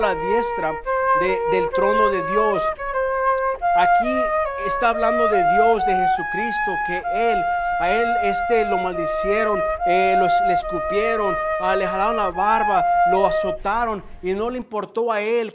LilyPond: \new Staff \with { instrumentName = "flute" } { \time 4/4 \tempo 4 = 141 ais'2 c''4 ais'4 | c''4 cis''4 dis''8 cis''8 c''4~ | c''8 f''4 dis''4 cis''4 dis''8~ | dis''8 f''4 fis''4 gis''4.~ |
gis''8 f''2.~ f''8~ | f''4 dis''2 f''4~ | f''4 dis''2.~ | dis''4 gis''4 f''4 dis''4 | }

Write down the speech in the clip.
la diestra del trono de Dios. Aquí está hablando de Dios, de Jesucristo, que Él a él este, lo maldicieron, eh, le escupieron, ah, le jalaron la barba, lo azotaron y no le importó a él